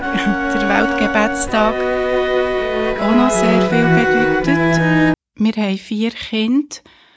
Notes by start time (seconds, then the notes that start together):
0.00 A#3 C#4 C#5 F#5
1.47 B3 F#4 B4 D#5
2.59 A3
2.95 G#3 G#4 E5
3.33 F#3
3.68 E3 F#4 F#5
4.05 D#3
4.43 E3 E4 G#5
4.79 D#4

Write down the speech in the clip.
der Weltgebetstag auch noch sehr viel bedeutet. Wir haben vier Kinder